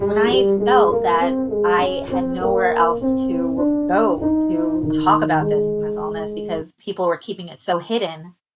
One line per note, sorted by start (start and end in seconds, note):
0.00 0.28 G#3
0.30 0.59 G3
0.59 0.89 G#3
0.91 1.19 A#3
1.19 1.49 C4
1.49 1.78 G#3
1.78 2.08 C#4
2.10 2.40 C4
2.41 3.01 A#3
3.01 3.57 C4
3.57 4.17 D4
4.21 4.81 D#4
4.82 5.40 D#3
5.40 6.60 G#3